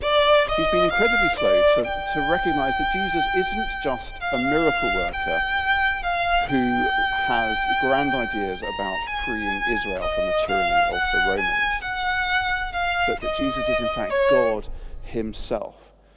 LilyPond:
\new Staff \with { instrumentName = "violin" } { \time 4/4 \tempo 4 = 132 d''4 dis''4 f''4 d''4 | g''1~ | g''4~ g''16 f''2 g''8.~ | g''4~ g''16 f''4 g''4.~ g''16~ |
g''2. ais''4 | gis''2 dis''4 f''4 | fis''4 gis''4 fis''2 | f''4 dis''2 cis''4 | }